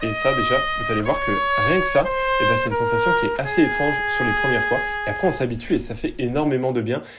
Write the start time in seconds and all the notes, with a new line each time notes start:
0.00 D#5
1.04 C#5
2.04 C5
2.70 A#4
3.43 G#4